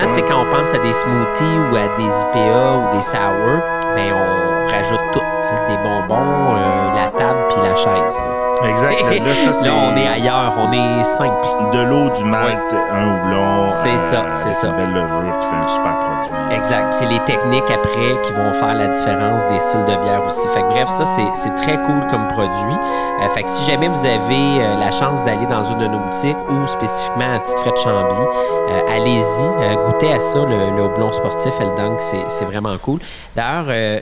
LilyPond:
<<
  \new Staff \with { instrumentName = "flute" } { \time 4/4 \tempo 4 = 59 e''2 fis''4 gis''4~ | gis''2 fis''4 e''4 | dis''4 e''4 fis''2 | gis''2. a''4 |
gis''2 f''2 | fis''8 ais''8 gis''2 fis''4~ | fis''2 cis''4 dis''4 | e''1 | }
  \new Staff \with { instrumentName = "saxophone" } { \time 4/4 b'1~ | b'2 ais'8 c''8 cis''4 | b'4 ais'8 gis'8 fis'4 b'4~ | b'2. cis''4 |
dis''4 c''4 cis''2~ | cis''2~ cis''8 b'8 ais'4~ | ais'2. b'4~ | b'1 | }
  \new Staff \with { instrumentName = "trombone" } { \time 4/4 gis'2 dis'4 e'4~ | e'4 dis'4 cis'4 fis'4~ | fis'4 e'4 dis'2 | e'1 |
dis'4 gis'2. | fis'2 f'4 cis'4~ | cis'2 fis'2 | gis'1 | }
  \new Staff \with { instrumentName = "bassoon" } { \time 4/4 e4 gis4 b4 e4~ | e2 fis8 gis8 ais4 | b4 cis'4 dis'4 b4 | e'4 e4 e'4 cis'4 |
c'4 gis4 cis'4 b4 | ais8 fis8 cis'4 cis4 fis4~ | fis2. b4 | e1 | }
>>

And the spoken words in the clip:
souvent, tu sais, quand on pense à des smoothies ou à des IPA ou des sour, ben on rajoute tout. Des bonbons, euh, la table puis la chaise. Là. Exact. Là, ça, c'est- Là, on est ailleurs, on est simple. De l'eau, du malt, un houblon. C'est euh, ça, c'est ça. une belle levure qui fait un super produit. euh, Exact. C'est les techniques après qui vont faire la différence des styles de bière aussi. Fait que bref, ça, c'est très cool comme produit. Euh, fait que si jamais vous avez la chance d'aller dans une de nos boutiques ou spécifiquement à Petite Frais de Chambly, allez-y, goûtez à ça, le, le houblon sportif, El Dunk, c'est c'est vraiment cool. D'ailleurs,